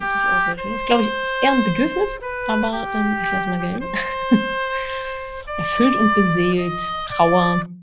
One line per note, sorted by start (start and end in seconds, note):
0.00 0.55 G4
0.57 2.20 C5
2.21 2.71 B4
2.71 3.80 G4
3.80 5.43 C5
5.46 6.56 D5
6.56 7.09 D#5
7.09 7.64 D5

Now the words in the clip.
natürlich auch sehr schön. Das glaube ich ist eher ein Bedürfnis, aber ähm, ich lasse mal gelten. erfüllt und beseelt, Trauer,